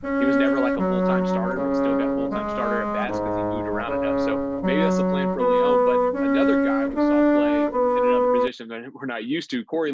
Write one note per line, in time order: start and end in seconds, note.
0.02 0.78 C#4
0.78 1.54 F#3
1.54 2.30 C#3
2.30 3.07 G#3
3.07 3.84 G#2
3.86 4.62 C#3
4.62 5.37 F#3
5.37 6.12 B3
6.12 6.89 C#4
6.94 7.71 D4
7.71 8.48 B3